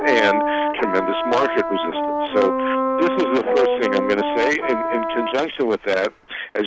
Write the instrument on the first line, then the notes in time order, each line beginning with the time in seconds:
trombone
0.00 D4
0.80 E4
1.92 D4
2.29 C4
3.42 B3
3.79 C4
4.16 D4
4.61 E4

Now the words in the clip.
and tremendous market resistance. So this is the first thing I'm going to say. In, in conjunction with that, as